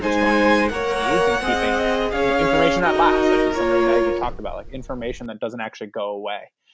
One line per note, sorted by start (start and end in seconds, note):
0.00 0.70 G#3
0.00 0.69 D#4
0.00 0.71 C5
0.00 0.68 G#5
0.68 1.41 A#3
0.68 1.40 A#4
0.68 1.43 C#5
0.68 2.09 F#5
1.41 2.12 C4
1.41 2.82 G#4
1.41 2.14 D#5
2.11 2.83 C#4
2.11 2.83 C#5
2.11 2.81 F5
2.82 3.51 D#4
2.82 3.52 F#4
2.82 4.24 A#4
2.82 3.53 D#5
3.51 4.22 A#3
3.51 4.26 F4
3.51 4.25 C#5